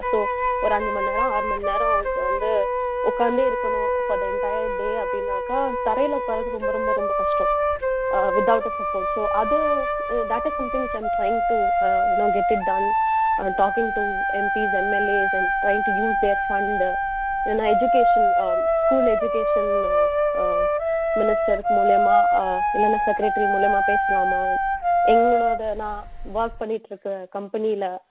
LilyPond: \new Staff \with { instrumentName = "flute" } { \time 4/4 \tempo 4 = 75 b'4 c''4 d''8 c''8 b'4~ | b'1~ | b'16 c''8 d''4 c''4 d''4~ d''16~ | d''4.~ d''16 f''2 a''16~ |
a''8. g''2.~ g''16~ | g''2 f''4 e''4 | d''2 e''4 f''4 | gis''4 g''2 f''4 | }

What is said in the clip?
ஸோ ஒரு அஞ்சு மணி நேரம் ஆறு மணி நேரம் அவங்க வந்து உட்காந்தே இருக்கணும் ஃபார் த என்டையர் டே அப்படின்னாக்கா தரையில உட்காரது ரொம்ப ரொம்ப ரொம்ப கஷ்டம். வித்வுட் அ சப்போர்ட் ஸோ அது that is something which I'm trying to you know get it done talking to MPs MLAs and trying to use their fund ஏன்னா எஜுகேஷன் ஸ்கூல் எஜுகேஷன் மினிஸ்டருக்கு மூலயமா இல்லைன்னா செக்ரட்டரி மூலயமா பேசலாமா? எங்களோட நான் ஒர்க் பண்ணிட்டு இருக்க கம்பெனியில